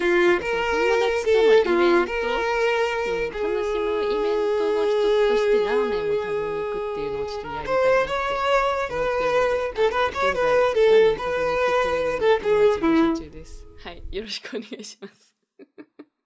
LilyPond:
\new Staff \with { instrumentName = "violin" } { \time 4/4 \tempo 4 = 145 f'4 ais'2 a'4 | f'4 ais'2. | gis'1~ | gis'1~ |
gis'2 ais'8 c''4 cis''8~ | cis''4. b'2 a'8 | b'8 cis''8 b'4 a'4 b'4~ | b'4. a'8 gis'4 e'4 | }